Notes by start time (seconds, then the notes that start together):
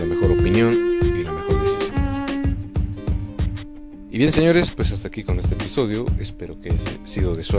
0.00 F4
1.27 G4
1.90 C#4
2.53 D4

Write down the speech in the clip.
la mejor opinión y la mejor decisión. Y bien señores, pues hasta aquí con este episodio. Espero que haya sido de su